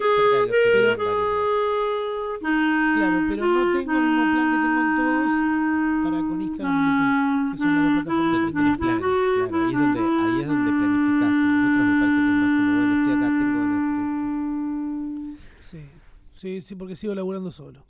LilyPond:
\new Staff \with { instrumentName = "clarinet" } { \time 4/4 \tempo 4 = 125 gis'4 ais'4 gis'2~ | gis'4 dis'2 f'4 | dis'1~ | dis'4.~ dis'16 cis'2 d'16~ |
d'8. e'4 d'8 e'8 fis'4 e'16~ | e'16 d'8 e'4 d'2~ d'16~ | d'1~ | d'1 | }